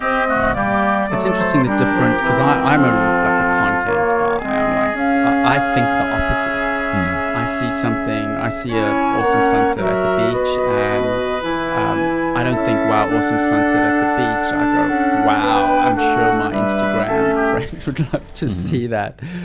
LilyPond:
<<
  \new Staff \with { instrumentName = "flute" } { \time 4/4 \tempo 4 = 109 dis''4 d''4. c''8 ais'4~ | ais'4 a'2 cis''4 | dis''4 f''2 e''4~ | e''2.~ e''8. gis''16~ |
gis''8. fis''4 e''4 dis''4~ dis''16~ | dis''8. gis''2 e''4 fis''16~ | fis''2~ fis''8 a''8 fis''4 | g''4 fis''4 e''2 | }
  \new Staff \with { instrumentName = "oboe" } { \time 4/4 g'8 fis'8 g'4 a'4 g'4~ | g'4 f'2. | gis'1~ | gis'2.~ gis'8. cis''16~ |
cis''4.~ cis''16 ais'4 b'4~ b'16~ | b'2~ b'8. a'4~ a'16~ | a'1 | b'4 fis'4 b'4 a'8 g'8 | }
  \new Staff \with { instrumentName = "clarinet" } { \time 4/4 c'8 a8 ais4 a4 d'4 | c'2. ais4 | c'4 cis'2.~ | cis'2.~ cis'8. e'16~ |
e'8. cis'4 fis'2~ fis'16~ | fis'8. e'2. d'16~ | d'1~ | d'2. cis'4 | }
  \new Staff \with { instrumentName = "bassoon" } { \time 4/4 c'4 g4 fis4 g8 f8 | e4 f2 ais4 | gis4 cis'4 cis2~ | cis2.~ cis8. cis'16~ |
cis'8. ais4 fis4 b4 b,16~ | b,8. e2 cis'4 d'16~ | d'2. cis'4 | b4 a4 g4 a4 | }
>>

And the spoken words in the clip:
Um, It's interesting the different because I'm a like a content guy. I'm like I, I think the opposite. hmm. I see something. I see a awesome sunset at the beach, and um, I don't think, "Wow, awesome sunset at the beach." I go, "Wow, I'm sure my Instagram friends would love to see that."